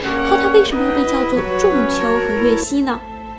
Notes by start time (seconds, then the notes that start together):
0.00 C#4 C#5 F#5
0.08 A#3
0.70 B3 D#4 B4 D#5
1.04 E4
1.34 F#3 F#4 C#5
1.69 C#4
1.99 F#4 A#4
2.34 E4